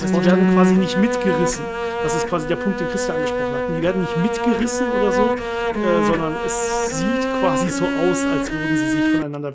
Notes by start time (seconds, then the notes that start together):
0.00 F#3
0.76 B3
1.53 A#3
2.28 B3
3.84 A#3
4.63 B3
5.37 A#3
5.74 G#3
6.16 A#3
6.90 C4
7.69 C#4
8.49 D#4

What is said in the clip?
das heißt, vorstellen. Die werden quasi nicht mitgerissen. Das ist quasi der Punkt, den Christian angesprochen hat. Die werden nicht mitgerissen oder so, äh, sondern es sieht quasi so aus, als würden sie sich voneinander